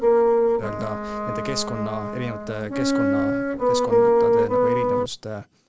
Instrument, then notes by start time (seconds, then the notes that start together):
bassoon
0.00 A#3
0.61 G#3
2.68 C#4
3.58 B3
3.89 A#3
4.47 B3